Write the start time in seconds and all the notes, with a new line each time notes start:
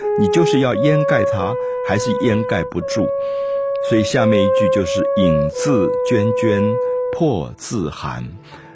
0.00 G#4
0.71 C#5
1.37 B4
2.78 C#5
4.15 C5
4.81 C#5
5.52 B4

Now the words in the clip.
你就是要掩盖它，还是掩盖不住。所以下面一句就是“影自涓涓，破自寒”。